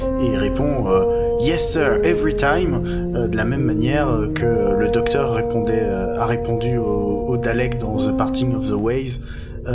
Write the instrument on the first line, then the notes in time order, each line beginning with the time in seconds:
tuba
0.00 C4
0.85 A#3
1.74 G#3
2.65 F3
3.55 D#3
4.39 A#3
7.93 C4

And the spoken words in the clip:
et il répond euh, yes sir every time euh, de la même manière euh, que euh, le docteur répondait a répondu au, au Dalek dans The Parting of the Ways